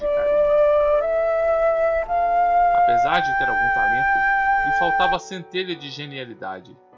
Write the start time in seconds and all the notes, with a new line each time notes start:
0.00 D5
1.01 E5
2.07 F5
3.08 G5